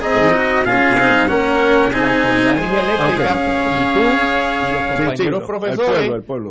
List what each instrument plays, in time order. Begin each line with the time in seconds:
0.00 bassoon C4, oboe D#4, cello G#4, trumpet D#5
0.32 cello F#4
0.65 bassoon C#4, cello F4, oboe G#4, trumpet F5
0.97 bassoon C4, cello D#4
1.28 bassoon A#3, cello C#4, oboe A#4, trumpet F#5
1.91 bassoon C4, cello D#4, oboe G#4, trumpet G#5
2.56 bassoon G#3, cello G#4, oboe C5
3.18 bassoon C#4, oboe C#5, trumpet F5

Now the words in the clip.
Y ¿Quién, quién es yo? La Autoridad de Energía Eléctrica ah, okay, okay, okay. y tú y los compañeros sí, sí, no, profesores el pueblo, el pueblo.